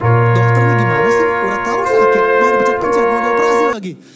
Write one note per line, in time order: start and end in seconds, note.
0.00 0.94 A#2
0.00 3.73 F4
0.00 1.86 A#4
0.00 1.84 C#5
0.94 1.88 A#3
1.84 2.81 A3
1.84 2.78 C5
1.84 2.79 C5
2.79 3.73 A#3
2.79 3.73 A#4
2.79 3.73 C#5